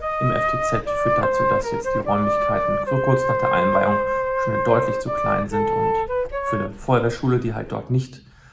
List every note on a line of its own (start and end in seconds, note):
0.00 0.81 D#5
0.85 1.21 D5
1.21 1.62 C5
1.63 1.83 A#4
1.83 2.03 C5
2.05 2.85 D5
2.85 5.05 C5
5.05 5.46 D5
5.51 6.07 A4
6.07 6.27 B4
6.31 6.71 C#5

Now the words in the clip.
im FTZ führt dazu, dass jetzt die Räumlichkeiten so kurz nach der Einweihung schon deutlich zu klein sind und für eine Feuerwehrschule, die halt dort nicht